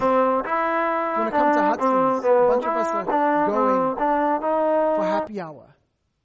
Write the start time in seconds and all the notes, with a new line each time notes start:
0.00 C4
0.44 E4
1.31 D4
1.79 C4
2.22 B3
2.61 E4
3.10 D4
3.52 C4
3.98 D4
4.41 D#4